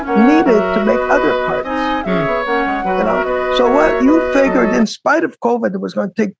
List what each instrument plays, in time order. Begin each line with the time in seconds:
0.00 clarinet C#4, oboe C#5, flute F#5
0.07 bassoon A#3
0.43 bassoon F#3, clarinet F#4, oboe A#4, flute E5
0.83 bassoon B3, oboe B4, flute D#5
1.63 bassoon C4, clarinet D#4, oboe D#5, flute G#5
2.03 bassoon C#4, clarinet G#4, oboe C#5, flute E5
2.26 bassoon B3
2.45 bassoon A#3, clarinet C#4, flute F#5
2.66 bassoon G#3
2.83 bassoon F#3, clarinet F#4, oboe B4
3.04 oboe A#4, flute E5
3.24 bassoon B3, oboe B4, flute D#5
3.63 bassoon A#3, oboe C#5, flute E5
4.03 bassoon B3, oboe B4, flute D#5
4.44 bassoon F#3, oboe A4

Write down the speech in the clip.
needed to make other parts. Mm. You know, so what you figured, in spite of COVID, it was going to take